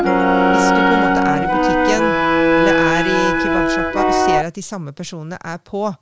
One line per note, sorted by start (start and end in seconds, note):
0.00 1.49 F#3
0.00 1.46 C#4
0.00 1.47 A#4
0.00 1.97 F#5
1.47 1.95 B3
1.47 1.95 D#4
1.47 4.40 B4
1.95 3.41 E3
1.95 3.90 E4
1.95 3.92 G#5
3.44 3.92 E4
3.91 4.41 D#4
3.91 4.40 F#4
3.91 4.42 F#5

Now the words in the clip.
Hvis du på en måte er i butikken eller er i kebabsjappa og ser at de samme personene er på